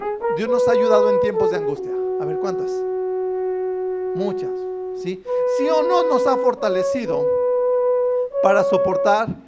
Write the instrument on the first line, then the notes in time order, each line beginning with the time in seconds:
horn
0.00 G#4
0.21 A#4
0.45 B4
1.33 A4
1.52 G#4
1.75 F#4
5.25 B4
6.57 C#5
7.04 B4
8.31 C#5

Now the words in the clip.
Dios nos ha ayudado en tiempos de angustia? A ver, ¿cuántas? Muchas, ¿sí? Sí o no nos ha fortalecido para soportar